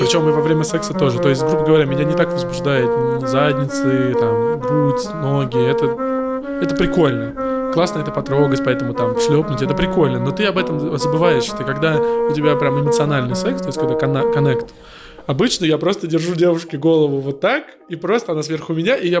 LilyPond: \new Staff \with { instrumentName = "bassoon" } { \time 4/4 \tempo 4 = 131 ais4. gis8 fis8 f8 dis4 | f2 ais4 c'4 | cis'4 ais4 b4 gis4 | ais4 c'4 cis'2 |
c'4 gis4 cis'4. b8 | ais8 gis8 fis2 b,4 | b8 ais8 gis4 ais4 b4 | ais8 gis8 fis4 dis4 ais4 | }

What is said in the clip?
Причем и во время секса тоже. То есть, грубо говоря, меня не так возбуждает ни задницы, там, грудь, ноги. Это, это прикольно. Классно это потрогать, поэтому там шлепнуть, это прикольно. Но ты об этом забываешь. Ты когда у тебя прям эмоциональный секс, то есть когда коннект, обычно я просто держу девушке голову вот так, и просто она сверху меня, и я